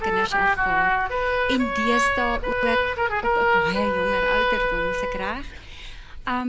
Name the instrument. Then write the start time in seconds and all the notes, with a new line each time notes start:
oboe
0.00 A4
0.30 G4
0.56 F#4
1.10 B4
1.58 C#5
2.42 B4
2.96 A#4
3.09 G#4
3.22 A#4
3.74 B4